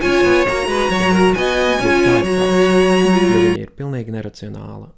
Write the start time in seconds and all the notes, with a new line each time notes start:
0.00 C#4 F4 C#5 G#5
0.23 B3
0.47 A#3 F#4 A#5
0.66 G#3 B4
0.90 F#3 C#5
1.11 A#4
1.34 B3 D#5 G#5
1.79 C#4 F4 C#5
2.22 F#3 F#4 A#5
3.13 F4